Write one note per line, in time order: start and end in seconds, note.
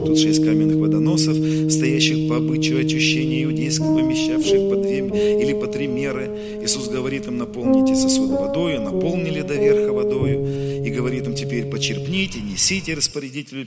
0.00 3.80 D#3
3.80 4.44 D#4
4.45 5.09 G3
5.09 7.63 G#3
7.63 8.27 C4
8.29 8.90 C#4
8.90 9.54 F#3
9.55 10.19 G#3
10.20 12.12 C#3